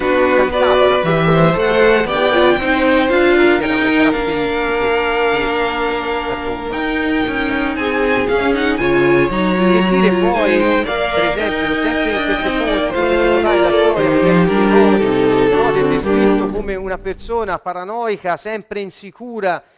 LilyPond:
<<
  \new Staff \with { instrumentName = "violin" } { \time 4/4 \tempo 4 = 116 b'4 d''4 e''4 fis''4 | g''2 f''4 g''4 | f''1~ | f''4 g''2 gis''4 |
f''8 fis''8 gis''4 ais''2 | gis''8 g''8 f''4 g''2~ | g''4 f''4 d''4 c''4 | ais'4 a'2 g'4 | }
  \new Staff \with { instrumentName = "violin" } { \time 4/4 fis'4 b'4. c''4. | d''4 c''4. ais'4.~ | ais'1~ | ais'2. gis'4~ |
gis'4 cis''2. | c''4 d''4 dis''2~ | dis''8 d''8 c''4 ais'8 a'8 g'4~ | g'2 fis'4 d'4 | }
  \new Staff \with { instrumentName = "viola" } { \time 4/4 d'4 fis'4 g'4 a'4 | g'8 f'8 dis'4 f'4 dis'4 | d'1~ | d'4 dis'2. |
cis'8 dis'8 f'4 dis'8 f'8 fis'8 f'8 | dis'4 ais'2. | dis'4 f'2 dis'4 | d'4 dis'4 d'8 c'8 ais4 | }
  \new Staff \with { instrumentName = "cello" } { \time 4/4 b2 e4 a4 | b4 c'4 d'4 dis'4 | ais1~ | ais4 dis'4 cis'4 c'4 |
cis'4 cis4 fis2 | gis4 ais4 dis'4. d'8 | c'8 ais8 a4 ais4 dis8 f8 | g4 c4 d4 g4 | }
>>